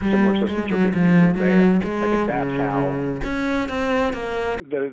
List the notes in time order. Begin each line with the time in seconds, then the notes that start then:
0.01 G3
0.47 G#3
0.70 F#3
0.94 F3
1.34 F#3
1.84 G#3
2.29 C#3
3.24 C#4
3.68 C4
4.13 A#3